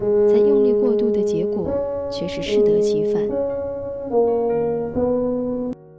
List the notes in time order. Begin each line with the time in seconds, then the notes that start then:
0.00 G#3
1.65 C#4
2.46 G#3
3.29 C#4
4.10 A#3
4.94 B3